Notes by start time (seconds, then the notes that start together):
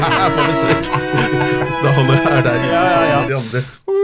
0.00 C#4 E4 A#4 E5
0.82 D#4 F#4 B4 F#5
1.64 E4 G#5
2.46 C#4 C#5 A5